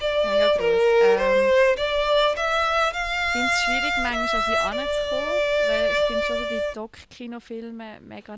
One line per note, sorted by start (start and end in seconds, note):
0.00 0.59 D5
0.59 1.17 A#4
1.17 1.76 C5
1.76 2.35 D5
2.36 2.93 E5
2.93 4.10 F5
4.12 4.71 E5
4.71 6.74 D5